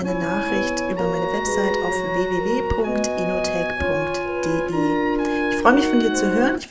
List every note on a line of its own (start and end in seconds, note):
0.00 0.47 C#4
0.00 0.97 E4
0.00 1.42 C#5
0.00 0.96 G#5
0.49 0.96 B3
0.96 1.44 A#3
0.96 3.78 F#4
0.96 2.83 A#5
1.44 1.92 G#3
1.44 1.86 B4
1.86 2.33 C#5
1.92 2.86 F#3
2.36 2.83 A#4
2.83 3.79 B3
2.83 3.77 D#5
2.83 4.71 G#5
3.77 4.72 C#4
3.77 5.65 F4
3.77 4.23 C#5
4.24 4.71 B4
4.71 5.65 D4
4.71 6.11 A#4
4.71 5.18 A#5
5.18 5.64 G#5
5.64 6.58 D#4
5.64 6.58 F#4
5.64 6.58 F#5
6.11 6.58 C5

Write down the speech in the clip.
eine Nachricht über meine Website auf www.inotech.de. Ich freue mich von dir zu hören. Ich